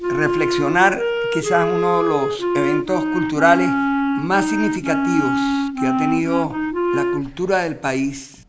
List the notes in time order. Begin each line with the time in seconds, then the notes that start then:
0.00 F4
0.96 A#4
1.42 G#4
2.38 F4
2.84 D#4
3.33 C#4
4.30 D#4
4.82 C#4
5.73 C4
6.21 C#4
6.50 D#4
6.72 F4